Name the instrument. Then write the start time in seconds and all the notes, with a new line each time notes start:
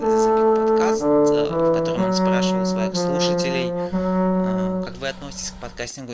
bassoon
0.00 A3
0.98 D3
1.48 E3
1.96 F#3
2.92 F3
3.91 F#3